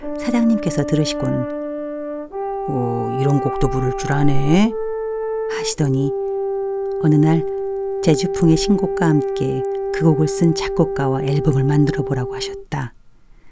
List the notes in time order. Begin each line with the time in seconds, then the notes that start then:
0.01 D4
2.30 G4
4.61 A4
5.77 G4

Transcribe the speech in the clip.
사장님께서 들으시곤 오, 이런 곡도 부를 줄 아네 하시더니 어느 날 재주풍의 신곡과 함께 그 곡을 쓴 작곡가와 앨범을 만들어 보라고 하셨다.